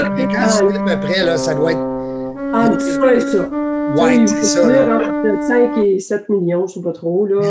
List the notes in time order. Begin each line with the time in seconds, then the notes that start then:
0.00 G3
1.18 C3
2.34 C#4
3.49 D4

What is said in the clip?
À peu près, quand c'est à peu près, là, ça doit être. Entre ça et ça. Oui, c'est ça. Entre 5 et 7 millions, je ne sais pas trop.